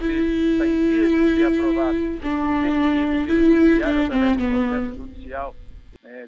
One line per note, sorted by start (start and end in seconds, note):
0.00 2.20 E4
2.23 3.28 D4
3.28 3.83 E4
3.84 4.11 D4
4.11 4.38 C4
4.38 4.93 B3